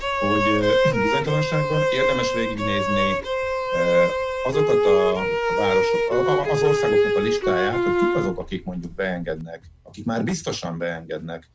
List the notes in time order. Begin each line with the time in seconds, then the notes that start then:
0.00 C#5
0.61 C5
0.92 A#4
1.26 C5
2.57 C#5
3.24 C5
4.52 G#4
5.15 A#4
6.11 F#4
6.44 G#4
7.42 F#4
7.72 F4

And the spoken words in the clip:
hogy bizonytalanság van, érdemes végignézni azokat a, városok, az országoknak a listáját, hogy kik azok, akik mondjuk beengednek, akik már biztosan beengednek